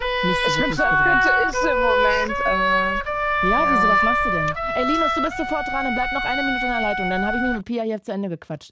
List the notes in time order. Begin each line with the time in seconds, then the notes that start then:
0.00 B4
0.76 F#4
1.53 B4
2.28 C#5
3.05 D5
4.55 E5
5.30 F#5